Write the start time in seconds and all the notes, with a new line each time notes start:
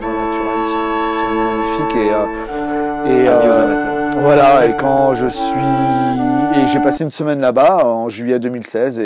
0.00 A3 E4 C#5 A5
2.45 D3 D4 A4 F#5
5.32 C#4 E4 G5
6.14 D4 F#5